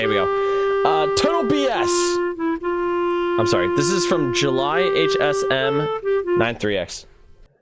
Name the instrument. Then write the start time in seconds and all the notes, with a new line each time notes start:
clarinet
0.00 G4
1.74 F4
2.35 E4
2.60 F4
4.71 G4
5.58 A4
6.02 G4
6.23 F4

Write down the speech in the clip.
here we go. Uh, total BS. I'm sorry. This is from July HSM 93X.